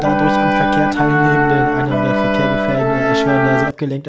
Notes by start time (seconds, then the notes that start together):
0.00 G3 D4 B4 G5
0.94 A3 F#4 F#5
1.88 G3 B4 E5
2.77 A3 C#4 A4
3.26 G4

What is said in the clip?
dadurch am Verkehr Teilnehmende in einer oder Verkehr gefährden oder erschweren, da sie abgelenkt